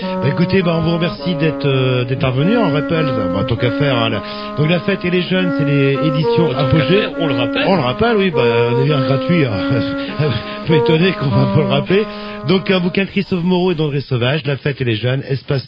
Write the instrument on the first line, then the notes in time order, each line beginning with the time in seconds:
bassoon
0.00 F#3
0.58 G#3
1.17 C#3
2.36 C#4
2.92 C4
3.56 C#4
4.10 G#3
5.33 C#4
5.92 C4
6.21 A#3
6.52 C4
7.10 C#4
7.70 G#3
8.31 A#3
8.87 C4
9.48 C#4
10.07 G#3
10.68 A#3
10.99 G#3
11.28 G3
11.86 G#3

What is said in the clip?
Bah, écoutez, bah, on vous remercie d'être euh, d'être. On rappelle, bah, tant qu'à faire. hein, là. Donc la fête et les jeunes, c'est les éditions qu'à Apogée. faire, on le rappelle. On le rappelle, oui. Bah, d'ailleurs gratuit. hein. peu étonné qu'on va pas le rappeler. Donc un bouquin de Christophe Moreau et d'André Sauvage, La fête et les jeunes, espace